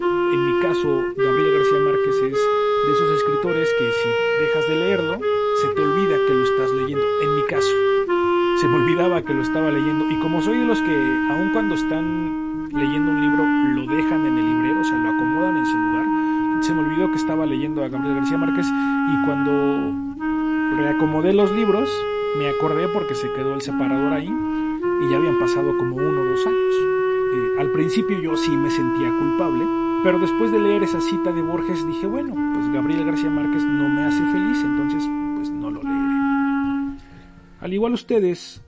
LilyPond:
\new Staff \with { instrumentName = "clarinet" } { \time 4/4 \tempo 4 = 52 f'4 g'4 gis'4 ais'4~ | ais'8 gis'8 g'4 gis'8 g'8 f'4 | dis'2. d'4 | dis'2.~ dis'8 cis'8~ |
cis'4. dis'4 gis'4.~ | gis'8 cis'8 dis'8 f'4 fis'4.~ | fis'8 e'2.~ e'8 | d'2. cis'4 | }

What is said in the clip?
en mi caso, Gabriel García Márquez es de esos escritores que si dejas de leerlo, se te olvida que lo estás leyendo. En mi caso, se me olvidaba que lo estaba leyendo. Y como soy de los que, aun cuando están leyendo un libro, lo dejan en el librero, o sea, lo acomodan en su lugar, se me olvidó que estaba leyendo a Gabriel García Márquez y cuando reacomodé los libros, me acordé porque se quedó el separador ahí y ya habían pasado como uno o dos años. Eh, al principio yo sí me sentía culpable, pero después de leer esa cita de Borges dije, bueno, pues Gabriel García Márquez no me hace feliz, entonces pues no lo leeré. Al igual ustedes,